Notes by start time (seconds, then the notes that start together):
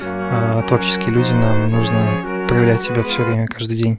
0.00 F#2 A#3 C#4 F#4
0.55 F#3 C#4 F#4 A#4
1.12 F3 D#4 C5
1.43 D#3
1.69 F3 C#4 G#4 C#5
2.23 F#3 F#4 A#4
2.81 G#3 B3 B4
3.08 F4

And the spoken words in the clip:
э, творческие люди, нам нужно проявлять себя все время, каждый день.